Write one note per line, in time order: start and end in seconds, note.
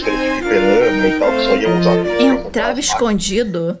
0.00 0.41 C4
0.00 0.39 D#4
0.00 0.43 C5
0.00 0.41 G#5
0.39 0.81 D4
0.39 0.80 F4
0.39 1.20 A#4
0.39 0.80 F5
0.80 1.20 D#4
0.80 1.23 D#4
0.80 1.21 G5
1.20 1.61 A3
1.20 1.63 C4
1.20 1.61 C5
1.20 1.63 F5
1.61 2.04 F3
1.61 2.44 F4
1.61 1.82 A#4
1.61 2.03 D#5
1.86 2.06 A4
2.03 2.45 A#3
2.03 2.48 A#4
2.03 2.44 D5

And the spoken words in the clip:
feiras de fliperama e tal, que só iam os adultos Entrava escondido?